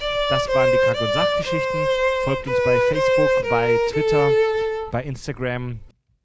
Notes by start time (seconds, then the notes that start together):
0.00 D5
0.47 C5
0.93 D5
1.45 C5
2.46 B4
2.93 C5
3.42 A#4
3.93 A4